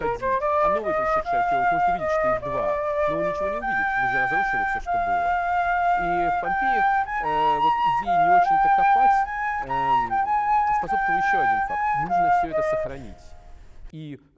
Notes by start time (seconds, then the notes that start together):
0.00 A#4
0.21 C5
0.40 D5
0.82 D#5
1.24 F5
1.98 D#5
2.41 D5
3.60 G5
4.85 F5
6.44 G5
7.05 G#5
7.23 A#5
8.04 F5
8.44 G5
9.24 G#5
9.68 A#5
10.09 G5
10.24 G#5
10.87 G5
11.67 G#5
12.08 F5
12.50 D#5